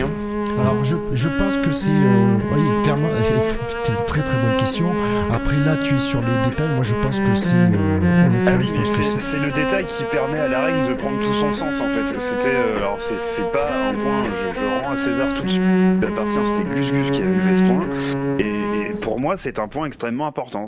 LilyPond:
\new Staff \with { instrumentName = "cello" } { \time 4/4 \tempo 4 = 101 gis2 cis'4 g4 | gis4 a4 ais4 c'4 | gis4 cis'4. c'8 ais8 gis8 | g8 f8 dis8 f8 fis8 gis4 cis'8 |
c'8 ais4 c'4 gis4 cis'8~ | cis'8 b4 ais4. c'8 gis8 | ais8 c'8 cis'4 fis4 gis4 | cis4 fis4 cis4 gis4 | }